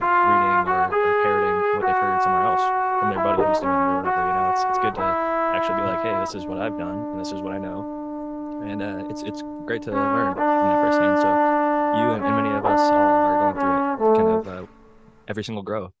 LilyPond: \new Staff \with { instrumentName = "trombone" } { \time 4/4 \tempo 4 = 133 f'4. fis'8 gis'2 | fis'2. e'8 dis'8 | cis'4 fis'2 e'4~ | e'2 d'2~ |
d'1~ | d'2 cis'4 d'4~ | d'2. cis'4 | d'2 cis'4 a4 | }